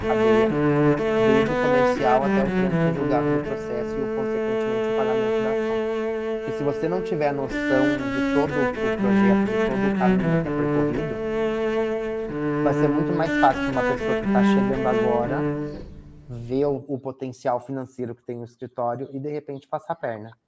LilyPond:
\new Staff \with { instrumentName = "cello" } { \time 4/4 \tempo 4 = 122 a4 d4 a4 b4 | a8 g8 fis8 e8 d4 a4~ | a1~ | a2.~ a16 d'8.~ |
d'16 cis'4 b8 a8 g4 a8 g16~ | g16 fis8 e8 d4 a4.~ a16~ | a4 d2 d'8 cis'8 | b8 a8 g4 a4 d4 | }